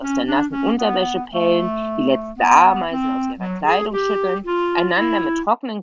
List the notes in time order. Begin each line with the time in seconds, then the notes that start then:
0.00 C#4
0.25 D4
0.49 C#4
0.75 B3
1.31 A3
2.36 B3
2.89 C4
3.36 F#3
3.63 G#4
3.90 G4
4.43 F4
4.94 E4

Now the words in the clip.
aus der nassen Unterwäsche pellen, die letzten Ameisen aus ihrer Kleidung schütteln, einander mit trockenen